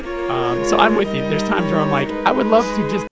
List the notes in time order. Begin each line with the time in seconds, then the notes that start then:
0.00 A#3 F4 A#4 C#5
0.56 G#3
1.03 G3 D#4 D#5
1.56 C#5
2.07 G#3 B4
2.56 G#4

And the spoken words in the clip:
um so i'm with you there's times where i'm like i would love to just